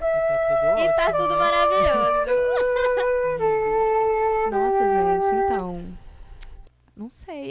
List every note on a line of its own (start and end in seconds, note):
0.00 1.13 E5
1.13 2.26 D5
2.26 3.39 B4
3.39 4.50 A4
4.50 5.63 G4